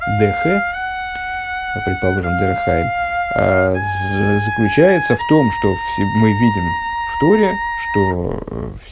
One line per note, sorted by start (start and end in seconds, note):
0.00 0.73 F5
0.73 2.21 F#5
2.23 3.71 F5
3.73 5.18 G#5
5.18 8.14 A#5